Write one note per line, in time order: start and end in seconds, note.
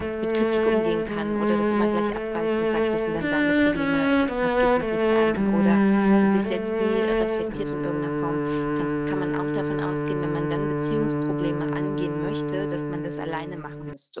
0.00 1.06 A3
1.08 2.13 G#3
2.13 3.20 A3
3.21 3.75 D4
3.75 4.28 C#4
4.28 4.81 B3
4.81 5.34 A3
5.36 6.43 G3
6.43 7.50 A3
7.53 13.93 D3